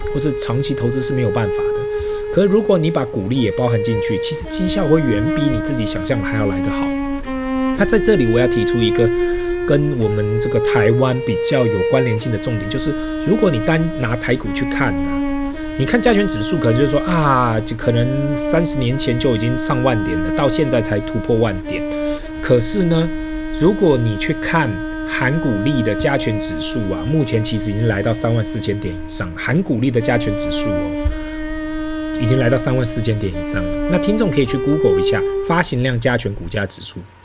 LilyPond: \new Staff \with { instrumentName = "viola" } { \time 4/4 \tempo 4 = 54 gis'2. ais'4 | dis'4. cis'4 c'8 f'4~ | f'4 gis'4 ais'4 dis'4~ | dis'4 cis'4 dis'2 |
d'4 dis'2~ dis'8 d'8 | dis'1~ | dis'2. d'4 | dis'2 d'4 g'4 | }